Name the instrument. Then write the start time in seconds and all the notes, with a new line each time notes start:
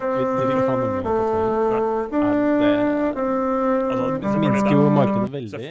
bassoon
0.00 C4
1.03 A3
2.11 D4
3.14 C4
4.22 G3